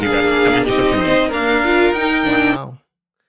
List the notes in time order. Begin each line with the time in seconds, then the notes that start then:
0.00 A#3 D4 G#4 F5
0.64 C4 D#4 G4 D#5
0.99 C5
1.28 A#3 D4 A#4 F5
1.64 F4
1.91 D#4 G5
2.24 D4